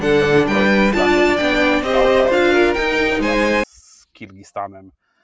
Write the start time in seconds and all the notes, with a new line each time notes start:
0.00 D3 D4 A4 F#5
0.46 G3 B4 G5
0.92 D4 F4 D5 A5
1.36 B3 D4 G5
1.81 C4 G4 C5 D#5
2.29 D4 F4 F5
2.52 A#4
2.74 D#4 G5
3.19 G#3 C5 G#5